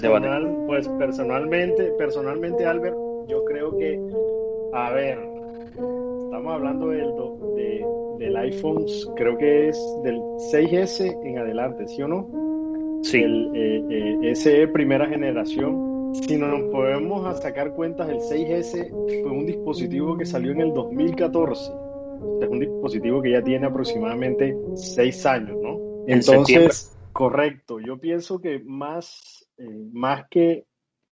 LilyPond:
\new Staff \with { instrumentName = "tuba" } { \time 4/4 \tempo 4 = 73 dis'8 d'8 c'8 ais8 a4 ais4 | a8 g8 a4 ais4 b4 | c'8 ais8 gis8 ais8 g8 gis8 ais4~ | ais2. dis'4 |
d'4 dis'2 c'4 | gis4 cis'4 ais4 gis4 | f4 ais8 c'8 cis'4 gis4 | cis'8 c'8 ais8 gis8 fis4 gis4 | }